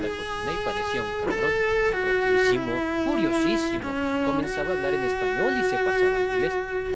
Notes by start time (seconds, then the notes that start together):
0.00 G#4
1.30 A4
1.92 F#4
2.54 E4
3.82 C#4
4.43 F#4